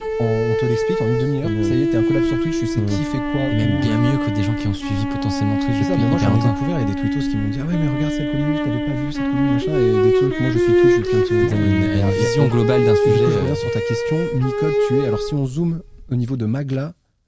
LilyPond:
\new Staff \with { instrumentName = "viola" } { \time 4/4 \tempo 4 = 125 a'2. e'4~ | e'2 d'2~ | d'2 cis'2~ | cis'1 |
d'2. cis'4 | fis'4. dis'8 f'4 fis'8 f'8 | dis'4 ais'4 gis'2 | ais'2 gis'2 | }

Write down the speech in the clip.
on te l'explique en une demi-heure. Ça y est, t'es un collab sur Twitch, tu sais qui fait quoi. Et même où. bien mieux que des gens qui ont suivi potentiellement Twitch C'est ça, depuis mais moi j'en ai découvert, il y a des tweetos qui m'ont dit Ah ouais, mais regarde cette commu, t'avais pas vu cette commu, machin, et des trucs, moi je suis Twitch depuis un petit Ça moment. donne une, et- une et- vision et- globale d'un Du sujet. coup, je reviens euh, sur ta question. Micode, tu es. Alors, si on zoome au niveau de Magla,